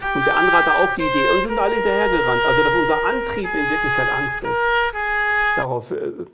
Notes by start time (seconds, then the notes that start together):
0.00 G4
0.99 C5
1.48 A#4
3.43 G#4
4.43 A#4
4.93 G#4